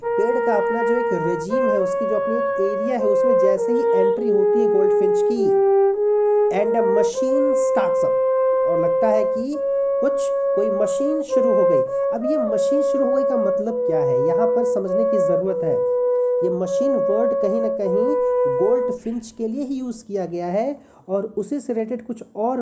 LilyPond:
\new Staff \with { instrumentName = "horn" } { \time 4/4 \tempo 4 = 101 ais'2~ ais'8 c''8 cis''4~ | cis''4 c''4 ais'4 gis'4~ | gis'4 g'4 gis'4 ais'4 | c''1 |
cis''2. c''4 | cis''8 dis''8 cis''2 b'4~ | b'4 cis''4 b'2 | cis''2 b'2 | }